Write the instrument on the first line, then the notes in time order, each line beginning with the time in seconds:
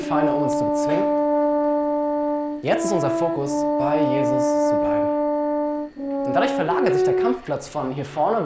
horn
0.00 D4
2.67 E4
3.39 D4
5.96 C#4
6.66 F#4